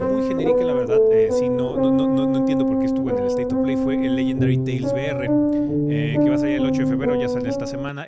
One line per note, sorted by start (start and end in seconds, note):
0.00 0.42 C4
0.44 0.88 B3
0.88 1.28 A3
1.28 1.72 B3
1.74 3.06 C4
3.07 3.48 B3
3.48 4.36 C4
4.38 4.82 C3
4.83 5.26 C#4
5.26 5.67 D4
5.67 6.11 D3
6.14 6.57 D4
6.57 7.01 C4
7.02 7.45 B3
7.45 7.89 C#4